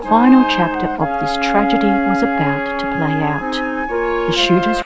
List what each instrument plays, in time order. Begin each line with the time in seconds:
0.00 bassoon G#3, clarinet D#4, oboe C5, flute G#5
0.73 flute F#5
0.98 bassoon C#4, clarinet C#4, oboe G#4, flute F5
2.43 flute C#5
2.90 flute G#5
3.38 bassoon C4, clarinet D#4
3.87 bassoon A#3, clarinet F4, oboe C#5
4.35 bassoon G#3, oboe C5, flute F5